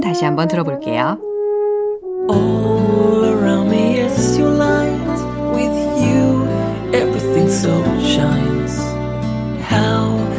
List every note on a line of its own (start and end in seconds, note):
0.00 0.39 F4
0.39 0.59 D#4
0.61 0.78 C#4
0.78 1.18 D#4
1.19 1.99 G#4
2.02 2.61 F#4
2.61 2.67 G#4
2.67 2.77 A4
2.81 3.19 G#4
3.19 3.39 F#4
3.41 3.59 E4
3.59 3.99 D#4
4.02 4.17 C#4
4.17 4.57 F#4
4.64 4.79 G4
4.79 4.99 F#4
5.00 5.20 E4
5.21 6.39 D4
6.39 6.79 E4
6.82 7.19 F#4
7.19 7.59 G4
7.60 7.79 C#4
7.79 7.99 E4
8.02 8.42 D4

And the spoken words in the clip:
다시 한번 들어볼게요. All so shines. How